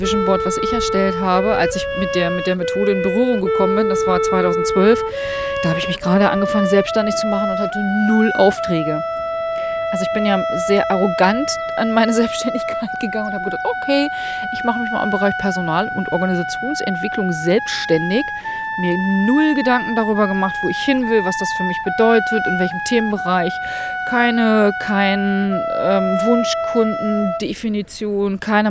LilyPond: \new Staff \with { instrumentName = "clarinet" } { \time 4/4 \tempo 4 = 70 a'4. b'8 cis''4 b'4 | a'2 cis''4 d''4 | e''4 fis''4 e''2~ | e''2. fis''4~ |
fis''1~ | fis''8 gis''4 a''2 gis''8~ | gis''8 a''4 fis''4 gis''8 fis''4~ | fis''4.~ fis''16 e''2~ e''16 | }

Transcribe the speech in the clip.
Vision Board, was ich erstellt habe, als ich mit der, mit der Methode in Berührung gekommen bin, das war 2012, da habe ich mich gerade angefangen, selbstständig zu machen und hatte null Aufträge. Also ich bin ja sehr arrogant an meine Selbstständigkeit gegangen und habe gedacht, okay, ich mache mich mal im Bereich Personal- und Organisationsentwicklung selbstständig. Mir null Gedanken darüber gemacht, wo ich hin will, was das für mich bedeutet, in welchem Themenbereich. Keine, kein ähm, Wunschkundendefinition, keine